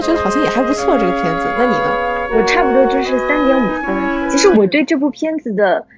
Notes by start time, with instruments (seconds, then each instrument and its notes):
0.00 bassoon G#3, clarinet G#4, oboe C5, flute D#5
0.76 bassoon C#4, oboe C#5, flute F5
1.54 bassoon B3
2.28 bassoon A#3, clarinet F#4, flute F#5
3.03 bassoon B3, oboe D#5, flute G#5
3.42 clarinet E4
3.63 clarinet D#4
3.80 bassoon C#4, clarinet E4, oboe C#5
4.21 oboe B4